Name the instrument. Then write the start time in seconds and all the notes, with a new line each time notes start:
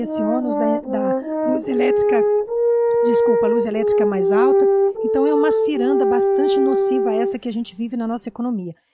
horn
0.00 D#4
0.41 D4
0.83 C4
1.21 D#4
1.63 G#4
2.47 A#4
3.72 G#4
4.11 G4
4.95 A4
5.73 G4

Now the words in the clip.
esse ônus da, da luz elétrica, desculpa, luz elétrica mais alta. Então é uma ciranda bastante nociva essa que a gente vive na nossa economia.